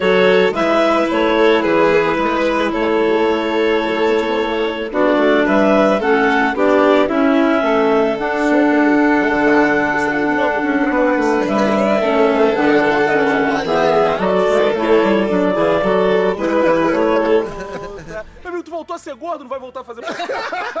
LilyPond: <<
  \new Staff \with { instrumentName = "clarinet" } { \time 4/4 \tempo 4 = 110 cis''4 e''4 cis''4 b'4~ | b'4 cis''2.~ | cis''4 d''4 e''4 fis''4 | d''4 e''2 fis''4~ |
fis''1~ | fis''4 e''2 fis''4~ | fis''4 e''4 d''4 cis''4 | d''2 b'4 cis''4 | }
  \new Staff \with { instrumentName = "violin" } { \time 4/4 a'4 b'4. a'8 gis'4 | b'4 a'2.~ | a'4 fis'4 b'4 a'4 | g'4 e'4 a'2~ |
a'1 | b'2 a'2~ | a'4 gis'4 a'2~ | a'8 gis'8 a'4 b'4. a'8 | }
  \new Staff \with { instrumentName = "clarinet" } { \time 4/4 fis'4 e'2.~ | e'1~ | e'4 d'2 cis'4 | d'4 cis'2 d'4~ |
d'1~ | d'2 cis'4 d'4 | cis'4 b4 fis'4 e'4 | d'8 e'8 fis'4 e'2 | }
  \new Staff \with { instrumentName = "bassoon" } { \time 4/4 fis4 gis4 a4 e4 | gis4 a2.~ | a4 b8 a8 g4 a4 | b4 cis'4 a4 d'4~ |
d'4 d2 d'8 cis'8 | b8 a8 g4 a4 d4~ | d4 e4 fis8 gis8 a8 g8 | fis8 e8 fis4 gis8 e8 a4 | }
>>